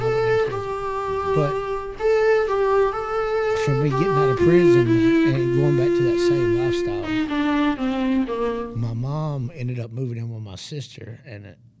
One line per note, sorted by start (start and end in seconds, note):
0.00 0.48 A4
0.50 1.95 G4
1.99 2.47 A4
2.47 2.92 G4
2.92 3.89 A4
3.91 4.37 G4
4.37 4.85 F4
4.85 5.34 E4
5.34 7.03 F4
7.03 7.27 D#4
7.28 7.76 D4
7.76 8.25 C4
8.27 8.75 A#3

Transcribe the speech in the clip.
I wasn't in prison, Uh-huh. but from me getting out of prison and going back to that same lifestyle, my mom ended up moving in with my sister, and it,